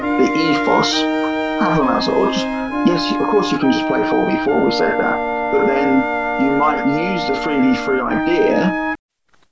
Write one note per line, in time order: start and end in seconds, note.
0.00 0.88 D4
0.00 0.90 F4
0.00 1.80 A#4
0.00 0.92 F5
0.88 1.77 D#4
0.88 2.70 D#4
0.88 1.81 G5
1.81 2.70 C4
1.81 2.67 C5
1.81 3.60 G#5
2.67 3.59 D4
2.67 3.60 F4
2.67 8.94 A#4
3.59 4.49 D#4
3.59 4.47 D#4
3.59 4.48 G5
4.47 8.05 A#3
4.47 8.05 D4
4.47 8.06 F5
8.05 8.95 D#4
8.05 8.50 G5
8.50 8.95 G#5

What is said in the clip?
the ethos, have them outside. Or just yes, of course you can just play four v four. We said that, but then you might use the three v three idea